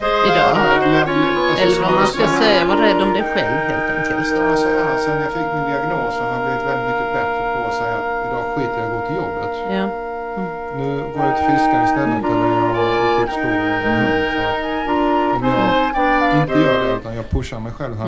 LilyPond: <<
  \new Staff \with { instrumentName = "flute" } { \time 4/4 \tempo 4 = 113 dis''8 f''8 fis''4 gis''4 ais''4 | gis''4 ais''4 g''2~ | g''2 f''2~ | f''1~ |
f''1~ | f''4 g''4. gis''8 ais''4 | gis''4 g''2~ g''8 gis''8 | ais''4 gis''4 g''8 f''8 dis''4 | }
  \new Staff \with { instrumentName = "oboe" } { \time 4/4 c''4 ais'8 c''8 cis''4. dis''8 | cis''8 b'8 ais'2.~ | ais'1~ | ais'1~ |
ais'1~ | ais'1 | d''4 ais'2.~ | ais'4 c''4 d''4 c''4 | }
  \new Staff \with { instrumentName = "clarinet" } { \time 4/4 gis'4 fis'4 f'4 fis'4 | f'2 dis'2~ | dis'2 d'2~ | d'1~ |
d'1~ | d'4 dis'2 f'4~ | f'4 dis'2. | f'4 dis'4 d'4 g'4 | }
  \new Staff \with { instrumentName = "bassoon" } { \time 4/4 gis4 dis'4 cis'8 b8 ais8 b8 | cis'4 d'4 dis'2 | dis2 ais2~ | ais1~ |
ais1~ | ais4 dis'2 d'4 | ais4 dis'4 dis4 dis'4 | d'4 c'4 b4 c'4 | }
>>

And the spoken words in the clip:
idag. Ja, alltså Eller vad man ska säga, var rädd om dig själv helt enkelt. Snarare så här, sen jag fick min diagnos så har jag blivit väldigt mycket bättre på att säga att idag skiter jag i att gå till jobbet. Ja. Nu går jag ut och fiskar istället eller jag åker ut i skogen med min Mm. hund för att om jag Mm. inte gör det utan jag pushar mig själv här